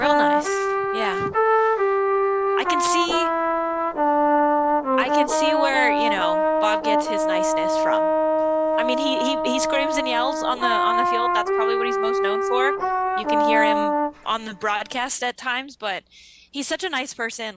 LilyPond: \new Staff \with { instrumentName = "trombone" } { \time 4/4 \tempo 4 = 136 d'4 g'2 a'4 | g'2 f'4 e'4~ | e'4 d'2 c'8 d'8 | dis'4 d'4 dis'4. d'8 |
dis'1~ | dis'1 | f'2 g'2~ | g'4 fis'4 d'2 | }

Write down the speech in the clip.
Real nice. Yeah. I can see I can see where, you know, Bob gets his niceness from. I mean, he, he he screams and yells on the on the field. That's probably what he's most known for. You can hear him on the broadcast at times, but he's such a nice person.